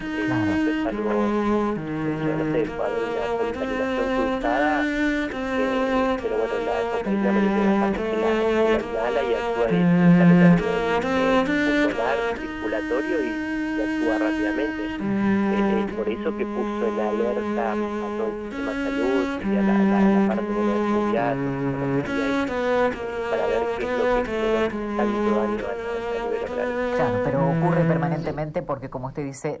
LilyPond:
\new Staff \with { instrumentName = "cello" } { \time 4/4 \tempo 4 = 68 dis'4 gis4 dis4 ais4 | c'4 d'4 c'4 ais4 | g4 a4 ais4 f4 | ais8 c'8 d'8 ais8 dis'2~ |
dis'4 g4 gis2~ | gis4 cis'4 g4 gis4 | cis4 cis'8 b8 ais4 b8 a8 | gis4 ais4 b4 e4 | }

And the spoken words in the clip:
eh, esto es algo, no, sé, puede haber una contaminación cruzada, eh, pero bueno, la cocaína en la mayoría de los casos se la, se la inhala y actúa directamente a nivel pulmonar, circulatorio y, actúa rápidamente. Eh, es por eso que puso en alerta a todo el sistema de salud y a la, la parte bueno de seguridad, toxicología y eh, para ver qué es lo que generó tanto daño a, nivel orgánico. Claro, pero ocurre permanentemente porque, como usted dice,